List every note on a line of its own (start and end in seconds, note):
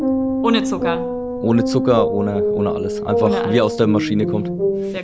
0.00 0.76 C4
0.79 1.55 B3
1.55 1.93 C4
1.94 2.31 A#3
2.31 3.07 G#3
3.08 3.81 A#3
3.81 4.19 D#3
4.21 4.58 F3
4.58 4.96 G3